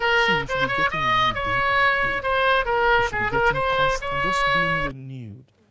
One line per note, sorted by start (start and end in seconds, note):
0.00 0.44 A#4
0.48 0.67 C5
0.67 0.89 C#5
0.91 1.34 D#5
1.34 2.22 C#5
2.22 2.65 C5
2.65 3.09 A#4
3.12 3.31 G#4
3.31 3.53 A#4
3.53 3.98 C5
4.01 4.90 C#5